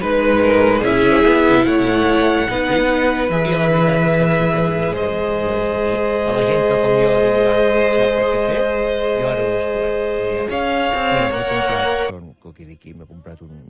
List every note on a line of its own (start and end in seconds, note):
0.00 0.83 G#3
0.00 0.83 D#4
0.00 0.41 B4
0.00 0.84 B4
0.42 0.78 A#4
0.78 1.24 C#4
0.78 2.48 E4
0.78 1.61 G#4
0.78 1.65 E5
1.24 1.65 B3
1.65 2.48 A3
1.65 2.49 C#5
1.65 3.29 F#5
2.48 3.29 B3
2.48 3.30 D#4
2.48 4.94 B4
3.29 4.92 E3
3.29 11.29 G#4
3.29 4.95 E5
4.92 10.47 G#3
4.92 10.49 C5
4.92 10.50 D#5
10.49 10.91 C#4
10.49 12.10 C#5
10.49 11.32 F5
10.94 11.30 C4
11.29 12.10 A#3
11.29 12.10 A#4
11.29 12.10 F#5